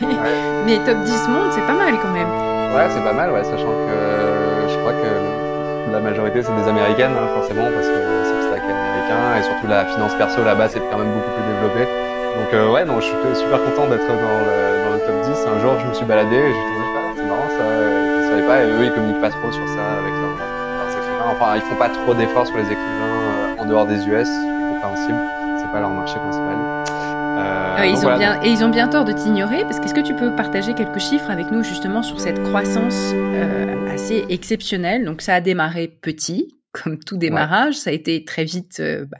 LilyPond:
<<
  \new Staff \with { instrumentName = "clarinet" } { \time 4/4 \tempo 4 = 56 fis''2 e''4 d''4~ | d''2 e''4 fis''4 | g''4 fis''4 d''2 | e''4 fis''4 e''4 a''4 |
fis''2 a''4 g''4~ | g''4 a''4 fis''2~ | fis''1~ | fis''2 b'2 | }
  \new Staff \with { instrumentName = "viola" } { \time 4/4 a'4 d''4 cis''4 a'4~ | a'2 cis''8 b'8 a'4 | b'4 cis''4 b'2 | a'2. cis''4 |
a'2 d''2 | c''8 ais'8 a'2.~ | a'1~ | a'2 g'2 | }
  \new Staff \with { instrumentName = "saxophone" } { \time 4/4 d'4 a'4. g'8 fis'4~ | fis'2 a'8 g'8 fis'8 e'8 | d'4 cis'4 fis'2 | e'4 d'4 cis'4 e'4 |
d'2 f'2 | e'2 d'2~ | d'1~ | d'1 | }
  \new Staff \with { instrumentName = "cello" } { \time 4/4 d2 a,4 d4~ | d2 a4 d'8 cis'8 | b4 ais4 b2 | cis'4 d'4 a2 |
d'2 d4 b4 | c'4 cis'4 d'2 | d1~ | d2 g2 | }
>>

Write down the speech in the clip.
mais, top 10 monde, c'est pas mal quand même. Ouais, c'est pas mal, ouais, sachant que je crois que le, la majorité c'est des américaines hein, forcément parce que Substack est américain et surtout la finance perso là-bas c'est quand même beaucoup plus développé. Donc euh, ouais non je suis super content d'être dans le dans le top 10. Un jour je me suis baladé et je suis tombé ah, c'est marrant ça je savais pas et eux ils communiquent pas trop sur ça avec leurs leurs écrivains. Enfin ils font pas trop d'efforts sur les écrivains euh, en dehors des US ce qui est compréhensible. C'est pas leur marché principal. Euh, ah, ils ont bien et ils ont bien tort de t'ignorer parce qu'est-ce que tu peux partager quelques chiffres avec nous justement sur cette croissance euh, mmh. assez exceptionnelle? Donc ça a démarré petit, comme tout démarrage, ça a été très vite euh, bah,